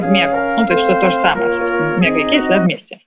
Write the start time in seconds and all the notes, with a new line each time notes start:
0.00 C#4 G#4 F5
0.33 A#4
0.65 A3 C4 C5
1.34 A#3 F4 A#4 C#5
2.00 C4 D#4 G#4 D#5
2.34 F#4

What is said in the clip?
в Мегу. Ну, то есть, что то же самое, собственно, Мега и Икея всегда вместе.